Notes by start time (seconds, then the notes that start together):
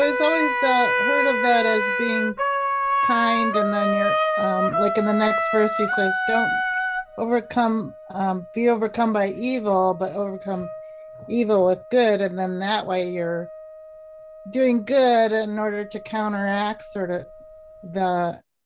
0.00 B4
2.37 C#5
3.53 D#5
4.72 E5
5.88 F#5
7.04 D#5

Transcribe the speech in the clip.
was always uh, heard of that as being kind, and then you're um, like in the next verse he says, "Don't overcome, um, be overcome by evil, but overcome evil with good," and then that way you're doing good in order to counteract sort of the